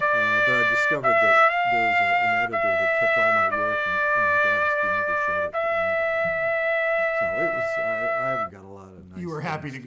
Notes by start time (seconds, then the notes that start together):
0.00 D5
1.03 E5
1.49 F5
2.51 E5
3.50 D5
5.53 E5